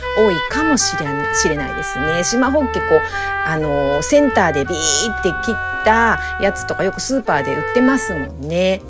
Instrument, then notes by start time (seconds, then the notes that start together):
oboe
0.01 B4
0.50 A4
0.78 G4
1.04 A4
1.55 G4
2.59 A4
3.11 G4
3.60 B4
4.14 A4
4.39 G4
4.64 F#4
7.25 A4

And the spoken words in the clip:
多いかもしれしれないですね。島ホッケこうあのセンターでビーって切ってたやつとかよくスーパーで売ってますもんね。